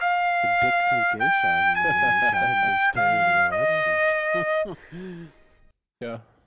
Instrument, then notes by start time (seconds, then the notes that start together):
trumpet
0.00 F5
1.19 G5
1.75 G#5
2.33 G5
2.95 F5
3.51 D#5